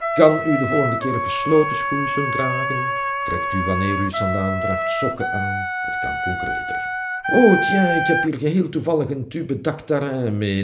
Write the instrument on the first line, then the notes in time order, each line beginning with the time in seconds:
trumpet
0.00 E5
1.00 C#5
4.12 E5
5.19 F#5
7.23 G5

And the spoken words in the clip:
Kan u de volgende keer gesloten schoenen dragen? Trekt u wanneer u sandalen draagt sokken aan? Het kan concreter. Oh, tja, ik heb hier geheel toevallig een tube dactarin mee.